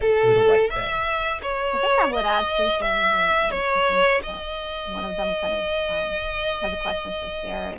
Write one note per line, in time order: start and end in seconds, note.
0.01 0.70 A4
0.70 1.40 E5
1.42 2.12 C#5
2.12 2.81 D#5
2.81 3.50 E5
3.50 4.21 C#5
4.22 7.75 D#5